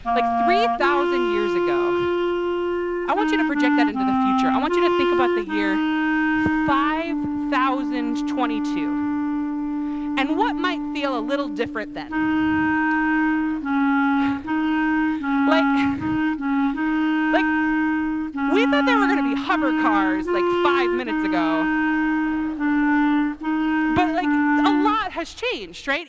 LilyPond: \new Staff \with { instrumentName = "clarinet" } { \time 4/4 \tempo 4 = 77 ais4 f'2. | dis'8 d'8 c'4 f'4 dis'4~ | dis'4 d'2.~ | d'2.~ d'8 dis'8~ |
dis'4. cis'4 dis'4 cis'8~ | cis'8 dis'8 cis'8 dis'2 cis'8~ | cis'4 dis'4 f'4 dis'4~ | dis'4 d'4 dis'4 d'4 | }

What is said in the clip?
Like 3,000 years ago, I want you to project that into the future. I want you to think about the year 5022. And what might feel a little different then? like, like, we thought there were going to be hover cars like five minutes ago. But like a lot has changed, right?